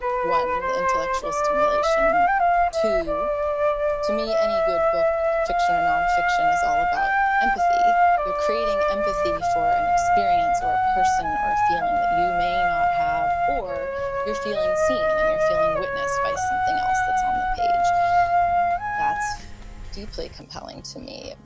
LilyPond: \new Staff \with { instrumentName = "flute" } { \time 4/4 \tempo 4 = 99 b'4 c''4 d''4 e''8 f''16 g''16 | f''8 e''8 d''2 e''4~ | e''4 f''2~ f''8 g''8~ | g''8 f''4 d''2 f''8~ |
f''4. fis''4 gis''4 f''8~ | f''2~ f''8 cis''4. | dis''2 cis''4 fis''4~ | fis''4 f''2 gis''4 | }